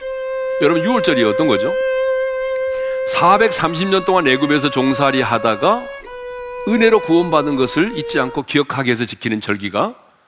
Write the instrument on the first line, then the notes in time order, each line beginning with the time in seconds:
violin
0.00 C5
3.63 C#5
6.05 B4
7.83 A#4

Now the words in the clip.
여러분 6월절이 어떤 거죠? 430년 동안 애굽에서 종살이 하다가 은혜로 구원받은 것을 잊지 않고 기억하게 해서 지키는 절기가